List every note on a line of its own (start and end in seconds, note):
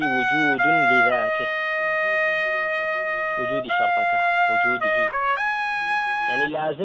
0.00 0.57 F#5
0.58 1.11 F5
1.11 3.65 D#5
3.68 4.80 F5
4.80 5.08 D#5
5.12 5.36 C#5
5.36 6.49 G#5